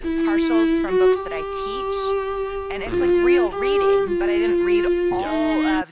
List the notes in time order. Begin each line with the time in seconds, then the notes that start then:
0.04 E4
0.88 F#4
1.14 G4
2.90 F4
3.51 G4
4.06 F4
5.25 D#4